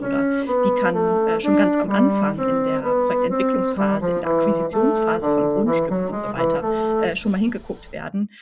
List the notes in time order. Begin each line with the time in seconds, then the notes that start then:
0.00 C#4
0.46 B3
0.92 A3
1.43 D4
1.87 G3
2.37 C4
2.82 B3
3.29 C4
3.75 G3
4.00 F3
4.22 E3
4.72 A3
5.20 D3
5.65 E3
5.89 F#3
6.10 G#3
6.35 E3
6.61 A3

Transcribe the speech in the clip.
Oder wie kann äh, schon ganz am Anfang in der Projektentwicklungsphase, in der Akquisitionsphase von Grundstücken und so weiter äh, schon mal hingeguckt werden?